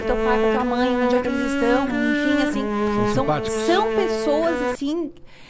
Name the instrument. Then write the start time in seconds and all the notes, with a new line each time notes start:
cello
0.00 A3
0.60 B3
1.25 C#4
1.90 D4
2.52 G#3
3.16 A3
4.44 B3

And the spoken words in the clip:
pro teu pai, pra tua mãe, onde é que eles estão? Enfim, assim. São simpáticos. São pessoas, assim.